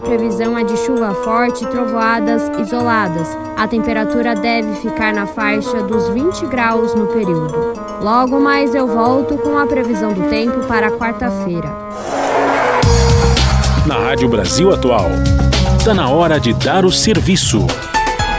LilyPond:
\new Staff \with { instrumentName = "bassoon" } { \time 4/4 \tempo 4 = 112 ais,4 ais4 b4 c'4 | d'4 dis'2 d'4~ | d'4 dis'4 cis'8 b8 ais8 gis8~ | gis8 ais4 b8 ais8 gis4 ais8~ |
ais8 dis4 ais4 dis'8 d'8 c'8 | ais8 gis8 g8 gis4 cis8 cis'8 b8 | ais4 gis4 ais4 c'4 | cis'4 fis4 gis4 cis4 | }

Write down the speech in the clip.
previsão é de chuva forte e trovoadas isoladas. A temperatura deve ficar na faixa dos 20 graus no período. Logo mais eu volto com a previsão do tempo para quarta-feira. Na Rádio Brasil Atual, está na hora de dar o serviço.